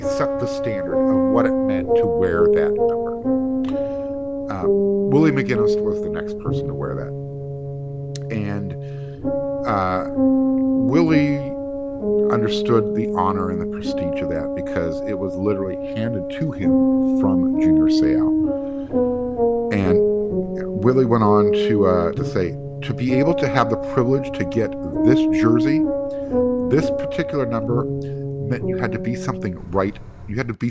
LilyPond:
\new Staff \with { instrumentName = "tuba" } { \time 4/4 \tempo 4 = 65 cis'4 c'4 ais8 gis8 ais8 c'8 | cis'4 g4 gis4 cis4~ | cis2 cis'4 c'4 | cis'4 gis2 cis'4~ |
cis'2 c'4 dis'4 | cis'8 b8 ais8 gis8 fis4 gis4 | cis4 cis'2 dis'4 | cis'8 b8 cis'4 cis4 fis4 | }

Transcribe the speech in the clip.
set the standard of what it meant to wear that number. Uh, Willie McGinest was the next person to wear that. And uh, Willie understood the honor and the prestige of that because it was literally handed to him from Junior Seau. And Willie went on to uh, to say to be able to have the privilege to get this jersey, this particular number meant you had to be something right. You had to be